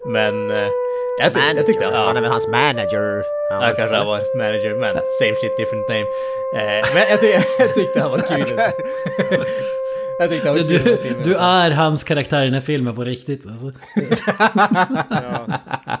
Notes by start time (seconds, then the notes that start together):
0.00 B4
1.35 A4
2.72 D5
4.09 C5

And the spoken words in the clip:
Men jag, ty- jag tyckte... Ja. Han är väl hans manager. Han Ja, var- kanske han var manager, men same shit, different name. Eh, men jag, ty jag tyckte han var kul. jag tyckte han var Du, kul du, filmen. du är hans karaktär i den här filmen på riktigt alltså.